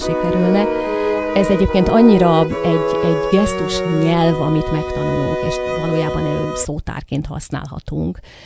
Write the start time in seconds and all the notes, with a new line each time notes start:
0.00 B3 D#4 F#4 B4
0.41 A#3
0.82 G#3 G#4
1.26 A#4
1.65 D#3 F#4 B4
2.49 E3 G#4 C#5
3.32 F#3 F#4 A#4
4.18 B3 B4 D#5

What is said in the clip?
sikerülne. Ez egyébként annyira egy, egy gesztus nyelv, amit megtanulunk, és valójában szótárként használhatunk,